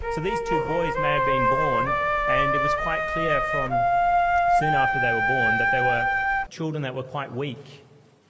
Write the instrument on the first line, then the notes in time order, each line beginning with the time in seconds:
flute
0.02 A#4
0.94 C5
1.85 D5
2.76 D#5
3.69 F5
4.60 G5